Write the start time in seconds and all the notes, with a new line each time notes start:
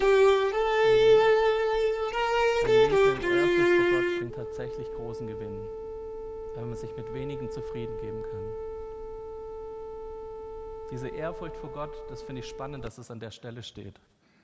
0.00 G4
0.52 A4
2.11 A#4
2.66 A4
2.90 G4
3.22 F4
4.28 A4